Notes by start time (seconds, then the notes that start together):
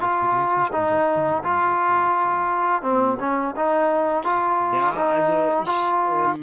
0.00 F4
0.72 D#4
1.43 F4
2.82 C4
3.19 C#4
3.56 D#4
4.24 F4
4.95 D#4
5.66 F4